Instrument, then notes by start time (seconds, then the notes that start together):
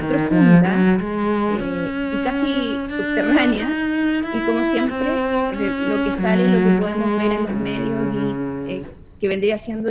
cello
0.00 D#3
0.31 F3
0.66 F#3
0.99 G#3
1.59 C#4
2.89 D4
3.58 D#4
4.23 E4
4.89 C4
5.54 C#4
6.17 F#3
6.82 G#3
7.52 C#3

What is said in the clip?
profunda eh, y casi subterránea, y como siempre, lo que sale, lo que podemos ver en los medios y eh, que vendría siendo,